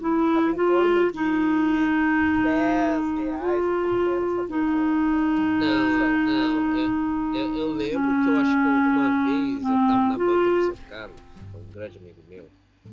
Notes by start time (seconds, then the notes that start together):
0.00 E4
0.55 F4
1.13 D#4
3.39 F4
4.48 D#4
7.90 C#4
9.60 C4
10.16 F4